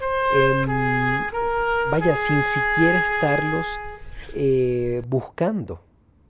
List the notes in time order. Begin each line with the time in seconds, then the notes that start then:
0.00 C5
0.67 G#4
1.32 A#4
1.99 G#4